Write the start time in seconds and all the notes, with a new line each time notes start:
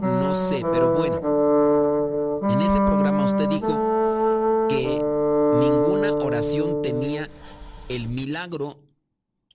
0.00 F#3
0.60 E3
1.21 D3
2.41 G3
3.60 A3
4.83 D3